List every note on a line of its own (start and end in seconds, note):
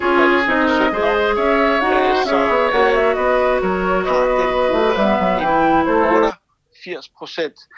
0.00 0.47 C#4
0.00 0.43 F4
0.00 0.67 G#4
0.00 0.45 C#5
0.46 0.92 C4
0.46 0.91 D#4
0.46 1.36 D#5
0.67 0.90 A#4
0.91 1.37 G#3
0.91 1.81 G#4
0.91 1.35 C5
1.35 1.81 C#4
1.35 2.02 C#5
1.35 1.80 E5
1.80 2.24 D#4
1.80 2.26 F#4
1.80 2.25 F#5
2.02 2.25 C5
2.24 2.47 C#4
2.24 2.72 G#4
2.24 3.16 C#5
2.24 2.70 E5
2.49 2.71 B3
2.70 3.16 A#3
2.70 4.98 F#4
2.70 2.93 F#5
2.94 3.14 E5
3.14 3.61 B3
3.14 3.61 B4
3.14 3.59 D#5
3.61 4.07 F#3
3.61 4.04 A#4
3.61 4.04 C#5
4.04 4.72 B3
4.04 5.85 B4
4.04 4.94 D#5
4.72 4.94 A3
4.96 5.18 G3
4.96 5.43 B3
4.96 5.39 E5
5.19 5.40 F#3
5.39 5.85 E3
5.39 6.31 E4
5.39 5.84 G5
5.84 6.31 A3
5.84 6.31 A4
5.84 6.29 C5